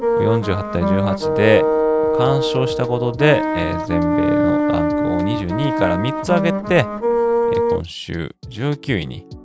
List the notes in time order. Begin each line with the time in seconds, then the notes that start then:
0.00 A#3
0.40 G#3
0.79 G3
1.19 D#3
3.17 D#4
3.87 D4
5.48 D#4
6.26 G3
6.62 G#3
7.00 A#3